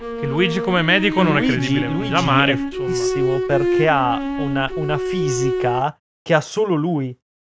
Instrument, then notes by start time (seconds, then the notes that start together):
viola
0.00 A#3
0.76 D#4
1.55 C#4
2.72 F#4
3.49 F4
3.87 C#4
4.69 F#4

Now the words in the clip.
Che Luigi come medico non è Luigi, credibile. Luigi Già Mario, è insomma. perché ha una, una fisica che ha solo lui.